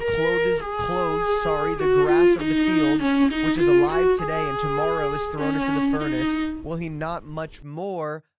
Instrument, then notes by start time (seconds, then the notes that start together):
viola
0.00 A#4
0.60 G#4
1.79 F#4
2.07 F4
2.39 D#4
2.99 C#4
3.30 D#4
3.58 F4
3.90 F#4
4.18 G#4
5.38 C#4
6.00 D#4